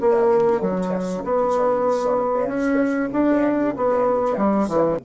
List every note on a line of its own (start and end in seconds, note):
0.00 0.61 A#3
0.61 1.23 F#3
1.24 2.46 B3
2.46 3.09 C#4
3.12 3.75 D4
3.76 4.37 B3
4.37 4.68 G3
4.68 4.99 E3